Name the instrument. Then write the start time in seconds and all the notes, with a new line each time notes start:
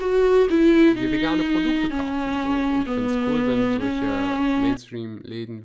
viola
0.00 F#4
0.49 E4
0.95 D#4
1.90 C#4
2.86 B3
3.80 C#4